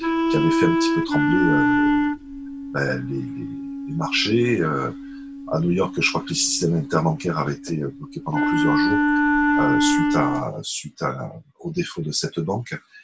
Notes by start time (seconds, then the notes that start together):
0.00 E4
1.08 D4
2.15 C#4
8.32 D4